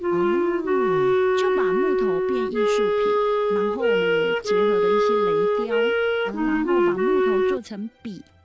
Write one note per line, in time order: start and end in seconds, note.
0.00 0.63 F4
0.63 2.52 F#4
2.52 3.78 G#4
3.78 4.42 A#4
4.44 5.67 G#4
5.67 6.30 A#4
6.33 6.64 D#4
6.64 6.94 F4
6.94 7.57 F#4